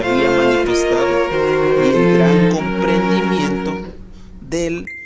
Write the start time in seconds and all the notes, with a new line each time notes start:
0.00 A3 F4 C5 F5
0.64 A#3 A#4 D#5
0.98 C#5
1.29 D#3 F#4 C5
1.92 F3 F4 A4
2.26 D#4
2.56 F#3 C#4 A#4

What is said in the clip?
había manifestado y el gran comprendimiento del